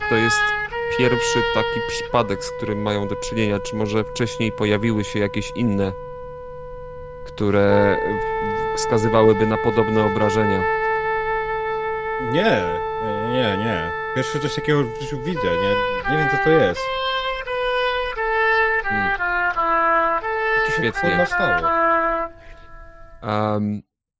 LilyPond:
\new Staff \with { instrumentName = "oboe" } { \time 4/4 \tempo 4 = 86 gis'4 ais'2 b'4~ | b'1~ | b'2. a'4~ | a'1~ |
a'1~ | a'2 b'4 g'4 | c''4 b'4 a'4 g'8 f'8 | e'4 a'4 g'8 f'8 e'4 | }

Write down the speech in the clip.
to jest pierwszy taki przypadek, z którym mają do czynienia, czy może wcześniej pojawiły się jakieś inne, które wskazywałyby na podobne obrażenia. Nie, nie, nie, nie. Pierwszy coś takiego w życiu widzę. Nie, nie wiem, co to jest. Hmm. Co tu się Świetnie. kurwa stało? Um,